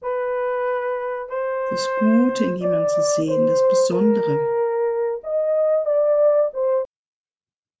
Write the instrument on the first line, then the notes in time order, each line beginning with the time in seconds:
horn
0.01 B4
1.29 C5
2.61 D5
3.27 C5
3.90 A#4
5.23 D#5
5.85 D5
6.53 C5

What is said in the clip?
Das Gute in jemandem zu sehen, das Besondere.